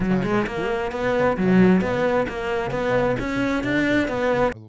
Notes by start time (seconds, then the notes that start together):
0.00 F#3
0.23 G#3
0.46 A#3
0.91 B3
1.37 F#3
1.81 B3
2.28 A#3
2.70 B3
3.19 C#4
3.63 D4
4.07 B3